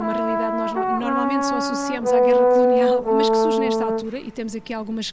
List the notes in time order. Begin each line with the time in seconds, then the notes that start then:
0.00 E4
0.75 F#4
1.01 C#4
2.01 B3
3.02 A3